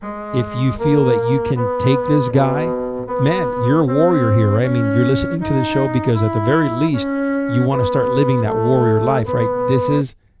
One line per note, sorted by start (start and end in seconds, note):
0.02 0.78 G#3
0.78 1.55 A#3
1.55 2.32 B3
2.32 3.06 B2
3.06 3.83 B3
3.87 4.62 C4
4.62 5.38 C#4
5.40 6.14 D#4
6.14 6.91 E4
6.92 7.69 C#4
7.70 8.45 B3
8.45 9.22 A3
9.25 10.01 B3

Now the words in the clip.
if you feel that you can take this guy, man, you're a warrior here, right? I mean, you're listening to the show because at the very least, you want to start living that warrior life, right? This is